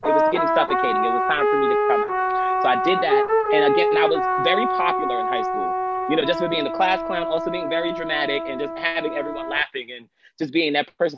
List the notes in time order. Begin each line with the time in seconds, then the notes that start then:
0.04 D#4
0.34 E4
0.69 F#4
1.38 G#4
2.07 F#4
3.08 G#4
3.28 A4
3.45 G#4
4.13 F#4
6.20 E4